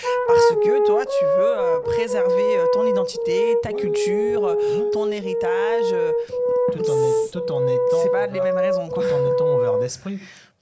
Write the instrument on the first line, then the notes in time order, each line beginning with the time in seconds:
horn
0.02 B4
0.26 A#4
0.52 G#4
1.06 C#5
1.56 B4
1.83 A#4
2.07 B4
3.13 A#4
3.66 G#4
5.21 A#4
6.29 B4
6.76 A4
7.33 B4
8.31 C#5
8.87 B4